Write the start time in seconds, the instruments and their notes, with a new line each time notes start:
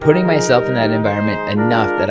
0.00 tuba D#3, trombone D#4, horn G4, trumpet A#4
0.23 tuba F3, horn G#4
0.52 tuba G3, horn A#4
0.78 tuba D#3, horn G4
1.04 tuba G#3, horn G#4, trumpet C5
1.53 trombone D4, horn F4, trumpet A#4